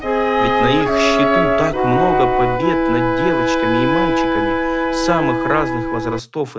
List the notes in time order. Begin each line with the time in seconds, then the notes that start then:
0.00 C4 G#4 D#5 G#5
0.83 C#4 C#5 E5
1.72 D#4 F#4 B4 F#5
2.58 E4 G#5